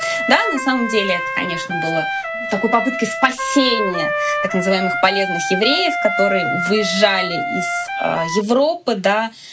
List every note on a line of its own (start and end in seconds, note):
0.00 0.56 E5
0.56 1.68 C5
1.69 2.23 G5
2.23 3.35 E5
3.37 3.92 C5
3.92 4.48 D5
4.48 4.75 E5
4.75 5.03 F5
5.05 5.62 G5
5.62 6.74 F5
6.74 7.29 E5
7.29 7.86 F5
7.87 8.14 G5
8.14 8.41 B5